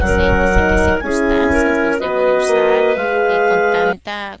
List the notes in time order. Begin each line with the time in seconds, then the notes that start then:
0.00 F#3 C#4 A#4 F#5
0.51 D#4
0.99 C#4 E4 G#4 G#5
1.51 A#4
1.98 B3 F#4 B4 D#5
2.47 A#3
2.96 G#3 G#4 F5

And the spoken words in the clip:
aceites, en qué circunstancias los debo de usar, eh, con tanta,